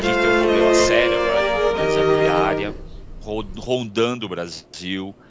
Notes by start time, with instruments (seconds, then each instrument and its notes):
0.00 cello A3, viola F4, violin C5 F5
0.46 violin D#5
0.88 cello A#3, violin D5
1.31 viola G4, violin A#4
1.52 viola G#4
1.74 cello D#3, viola G4, violin D#5